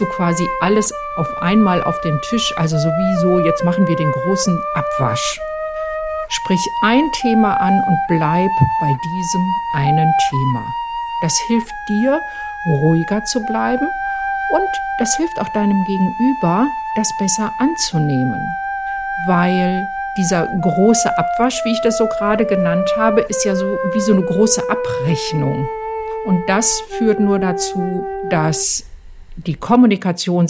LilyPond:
\new Staff \with { instrumentName = "flute" } { \time 4/4 \tempo 4 = 67 c''4 d''2 e''8 d''8 | c''4 d''4 dis''4 ais''4 | g''4 a''4 ais''4 g''8 b''16 ais''16~ | ais''4 gis''2 g''4~ |
g''4 a''2. | g''2. f''4 | e''4 d''4 c''4 b'4 | a'2 g'2 | }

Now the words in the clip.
du quasi alles auf einmal auf den Tisch, also sowieso, jetzt machen wir den großen Abwasch. Sprich ein Thema an und bleib bei diesem einen Thema. Das hilft dir, ruhiger zu bleiben und das hilft auch deinem Gegenüber, das besser anzunehmen, weil dieser große Abwasch, wie ich das so gerade genannt habe, ist ja so wie so eine große Abrechnung. Und das führt nur dazu, dass die Kommunikation